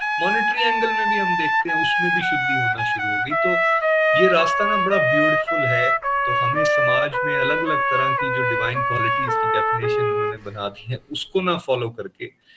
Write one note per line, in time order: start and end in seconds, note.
0.00 0.55 G#5
0.56 1.65 A5
1.66 2.21 G#5
2.21 2.75 F#5
2.77 2.98 G#5
2.98 3.26 F#5
3.30 3.81 E5
3.81 4.35 D#5
4.37 4.89 C#5
4.89 5.44 D#5
5.46 6.01 E5
6.02 6.54 C#5
6.54 7.09 D5
7.13 7.65 B4
7.65 8.18 C#5
8.18 8.72 B4
8.74 9.27 C#5
9.27 9.82 A4
9.82 10.36 G#4